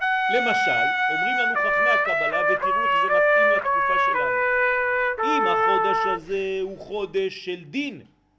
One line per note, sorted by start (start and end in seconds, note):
0.00 1.55 F#5
1.55 2.05 D5
2.05 2.31 E5
2.32 2.58 D5
2.61 3.08 C#5
3.08 3.60 D5
3.63 4.14 C#5
4.14 5.17 B4
5.17 6.21 A4